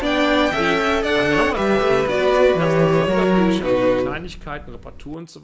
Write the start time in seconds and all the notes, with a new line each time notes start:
0.00 B3 D4 D5 G5
0.51 C#4 A4 E5
1.02 D4 D5 F#5
1.31 C#5
1.54 G3 G4 B4 E5
1.80 A3
2.06 B3 F#4 D5
2.54 E3 G4 C#5
3.07 F#3 F#4 A#4
3.37 E4
3.61 B2 D#4 F#4 B4